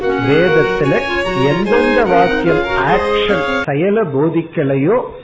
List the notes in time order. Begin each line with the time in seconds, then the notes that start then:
0.00 A#3 C#4 F#4 F#5
0.22 G#3 G#4
0.42 A#3 F#4 A#4
0.65 F#3
0.82 C#4 C#5 G#5
1.05 F4
1.24 F#3 F#4 A#5
1.46 F4
1.63 G#3 D#4 C5 G#5
2.04 A#3 C#4 A#4 F#5
2.26 C4 D#4
2.44 C#4 F4 G#4 F5
2.63 F#4 A#4
2.85 G#3 G#4 C5 D#5
3.26 C#4 C#5 F5
3.46 C4